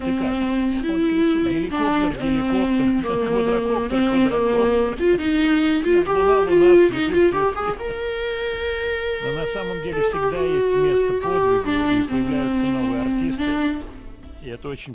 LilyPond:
\new Staff \with { instrumentName = "viola" } { \time 4/4 \tempo 4 = 139 c'2 e'2 | d'4 c'2 ais4~ | ais4 c'4 ais4. f'8 | dis'4. f'8 g'4 f'4 |
dis'8 f'8 g'8 gis'8 ais'2~ | ais'2. a'8 g'8 | fis'2 g'4 d'4 | c'2. d'4 | }